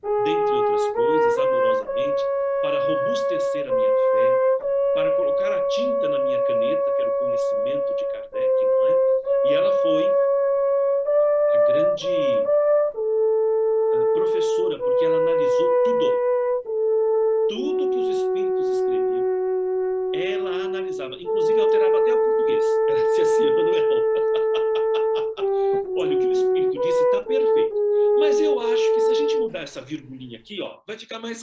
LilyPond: \new Staff \with { instrumentName = "horn" } { \time 4/4 \tempo 4 = 65 gis'4 ais'8 c''8 cis''2 | c''4 cis''2.~ | cis''4 c''4 cis''2 | d''4 cis''8 d''8 a'2 |
b'2 a'4 fis'4~ | fis'2. a'4~ | a'2.~ a'8 g'8 | fis'4 b'8 a'8 gis'4 a'4 | }